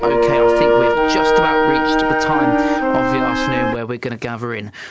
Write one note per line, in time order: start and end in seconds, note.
0.00 0.94 A#3
0.00 0.95 F4
0.00 2.81 A#4
0.00 0.94 D5
0.94 1.87 D#3
0.94 3.76 D#4
0.94 3.27 G5
1.87 2.34 D#4
2.34 2.79 D4
2.79 3.73 C4
2.79 3.76 C5
3.27 3.74 G#5